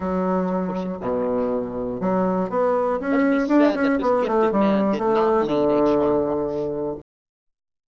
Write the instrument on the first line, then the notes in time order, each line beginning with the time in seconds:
bassoon
0.00 F#3
1.00 B2
2.00 F#3
2.49 B3
3.00 C#4
3.47 D4
3.74 C#4
4.01 B3
4.26 A3
4.51 G3
4.97 A3
5.46 D3